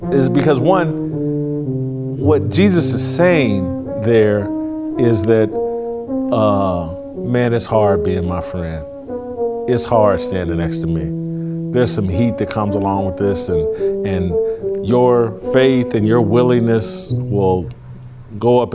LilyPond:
\new Staff \with { instrumentName = "tuba" } { \time 4/4 \tempo 4 = 109 f4 dis4 d4 c4 | g,4 c4 c'4 cis'4 | dis'4 e'4 ais4 c'4 | cis'4 fis4 gis4 cis'4~ |
cis'8 b8 ais4 b4 e4~ | e2 cis'4 d'8 cis'8 | b8 a8 g4 a8 g8 fis4 | b4 e4 fis4 b,4 | }